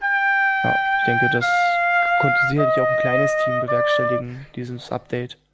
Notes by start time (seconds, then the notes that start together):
0.00 G5
1.40 F5
2.57 D#5
3.67 D5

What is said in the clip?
ja, ich denke, das konnte sicherlich auch ein kleines Team bewerkstelligen, dieses Update.